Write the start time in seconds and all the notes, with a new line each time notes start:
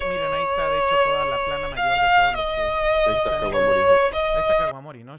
0.00 C#5
1.76 F5
2.34 D#5
3.53 C#5
4.12 D#5